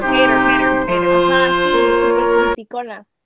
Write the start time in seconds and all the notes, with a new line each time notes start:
0.00 C3 D#4 G4 C5
0.87 F3 F4 C5
1.71 A#3 C#5
2.14 A#4